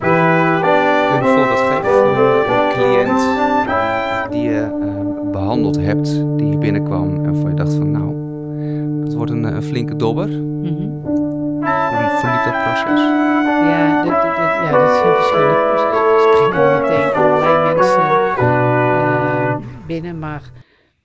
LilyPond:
<<
  \new Staff \with { instrumentName = "trumpet" } { \time 4/4 \tempo 4 = 98 b'4 d''4 e''4 d''4~ | d''4 a''4 g''4 fis''4~ | fis''1~ | fis''1~ |
fis''2. a''4~ | a''8 g''8 fis''2 e''4 | d''2 cis''4 fis''8 e''8 | d''4 cis''4 b'2 | }
  \new Staff \with { instrumentName = "horn" } { \time 4/4 g'1~ | g'2 a'2~ | a'1~ | a'1~ |
a'1~ | a'1 | b'2 a'4 cis''4 | fis'8 b'4 ais'8 fis'2 | }
  \new Staff \with { instrumentName = "trombone" } { \time 4/4 e'4 d'4 c'4 b8 c'8 | d'8 b8 c'8 d'8 e'4 d'4~ | d'1~ | d'1~ |
d'2. e'8 d'8 | e'2 d'4 e'4 | fis'4 e'2 cis'4 | d'8 e'8 fis'4 d'2 | }
  \new Staff \with { instrumentName = "tuba" } { \time 4/4 e4 b4 c'4 g8 a8 | b8 g8 c'4 cis'4 d'4~ | d'4 d2.~ | d1~ |
d2 d'4 cis'4~ | cis'4 d'2 cis'4 | b8 a8 gis4 a4 ais4 | b4 fis4 b,2 | }
>>